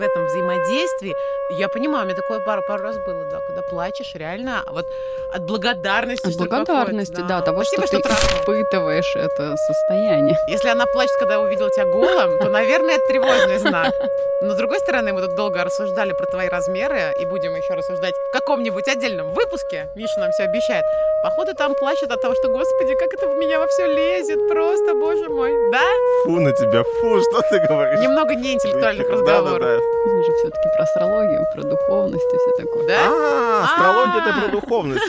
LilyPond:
\new Staff \with { instrumentName = "horn" } { \time 4/4 \tempo 4 = 57 c''4 cis''2. | c''2. cis''4~ | cis''4 dis''4 cis''4 c''4~ | c''4 cis''2.~ |
cis''2. dis''4~ | dis''8 cis''8 c''4 cis''4 gis'4 | ais'8 b'8 cis''8 ais'8 dis''4 cis''8 b'8 | ais'4 dis''4 cis''8 b'8 ais'4 | }